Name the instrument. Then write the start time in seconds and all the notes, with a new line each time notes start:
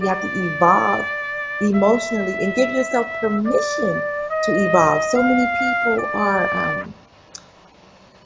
trumpet
0.00 D5
1.73 E5
3.44 D5
4.29 D#5
5.15 F5
5.97 D5